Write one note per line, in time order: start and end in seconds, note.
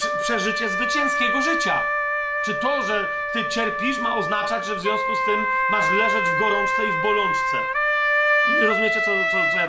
0.00 4.84 D5
4.84 7.74 C5
7.74 8.69 D5
8.69 9.66 E5